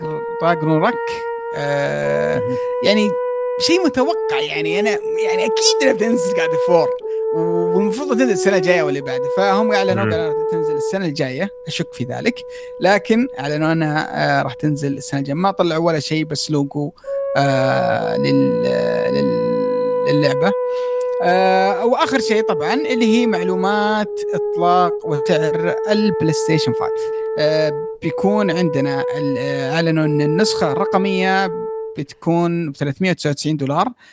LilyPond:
\new Staff \with { instrumentName = "horn" } { \time 4/4 \tempo 4 = 60 ais'2 b'2 | a'8 gis'8 a'4 b'4 a'4 | fis'4 b'4 a'4 b'4~ | b'1~ |
b'4 cis''4 b'2~ | b'2 a'2 | gis'4 a'2. | b'2 a'2 | }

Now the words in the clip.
Ragnarok آه يعني شيء متوقع يعني. أنا يعني أكيد إنها بتنزل God of War والمفروض تنزل السنة الجاية واللي بعدها فهم أعلنوا. قالوا تنزل السنة الجاية أشك في ذلك. لكن أعلنوا إنها آه راح تنزل السنة الجاية. ما طلعوا ولا شيء بس لوجو آه لل لل- للعبة. آه وآخر شيء طبعا اللي هي معلومات إطلاق وسعر ال PlayStation 5 آه بيكون عندنا أعلنوا أن النسخة الرقمية بتكون ب 399 دولار